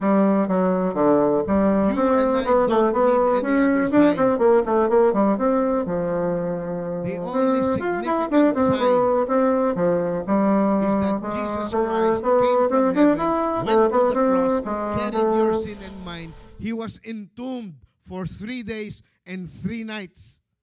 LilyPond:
\new Staff \with { instrumentName = "bassoon" } { \time 4/4 \tempo 4 = 123 g4 fis4 d4 g4 | c'4 b8 a8 b4 cis'4 | d'8 c'8 ais8 a8 ais8 g8 c'4 | f2. c'4 |
f'8 e'8 d'8 c'8 b4 c'4 | f4 g2 gis4 | a4 b4 c'8 d'8 e'4 | a8 b8 c'4 gis4 a4 | }